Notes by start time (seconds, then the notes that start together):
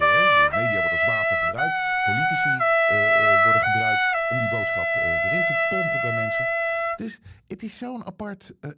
0.00 D5
0.51 E5
1.56 F#5
2.59 E5
3.62 F#5
4.14 E5